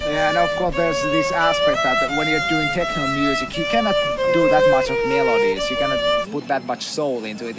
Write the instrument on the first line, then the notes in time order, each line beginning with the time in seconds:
violin
0.00 D5
0.72 C#5
1.40 D5
1.74 E5
2.08 F5
2.79 E5
3.53 D5
4.17 C5
4.86 A#4
5.56 D5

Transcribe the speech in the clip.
Yeah, and of course there's this aspect that when you're doing techno music, you cannot do that much of melodies. You cannot put that much soul into it.